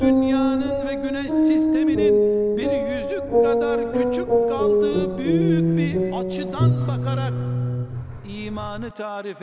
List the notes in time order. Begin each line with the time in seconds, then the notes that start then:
0.00 C4
0.64 C#4
1.28 D#4
1.94 G#3
2.62 C#4
3.31 A#3
3.92 B3
4.28 A#3
4.57 G#3
4.94 F#3
5.24 E3
5.92 F#3
6.59 B2